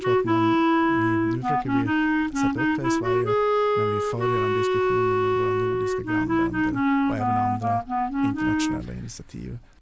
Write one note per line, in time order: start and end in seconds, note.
0.00 0.23 F#4
0.23 1.39 E4
1.40 1.63 B3
1.64 1.83 C#4
1.83 2.30 D#4
2.31 2.54 C#4
2.54 2.77 D#4
2.80 3.01 E4
3.01 3.23 F#4
3.23 4.16 G#4
4.17 6.02 F#4
6.03 6.26 D#4
6.26 6.49 E4
6.50 6.71 D#4
6.71 7.15 C#4
7.15 7.59 B3
7.59 7.82 A#3
7.87 8.09 B3
8.09 8.32 C#4
8.32 8.79 D#4